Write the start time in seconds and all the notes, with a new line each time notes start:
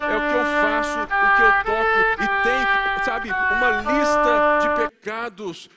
0.00 D4
1.09 G4
1.64 A4
2.17 G4
3.28 F#4
3.84 D4